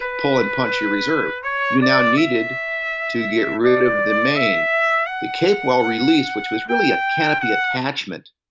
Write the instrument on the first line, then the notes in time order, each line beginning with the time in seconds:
trumpet
0.00 B4
1.43 C#5
1.81 D5
2.17 E5
3.62 D5
4.35 E5
5.05 F#5
6.68 G5
7.41 F#5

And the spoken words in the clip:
pull and punch your reserve. You now needed to get rid of the main. The Capewell release, which was really a canopy attachment